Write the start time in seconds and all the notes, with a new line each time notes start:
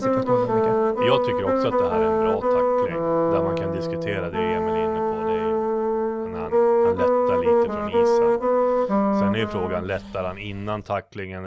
0.00 C4
0.24 B3
0.46 A3
0.94 B3
1.45 C4
1.70 B3
1.89 A3
2.40 B3
2.88 E3
4.32 A3
6.50 A#3
6.95 B3
7.43 A#3
7.66 G#3
7.91 A#3
8.39 B3
8.88 G3
9.36 G#3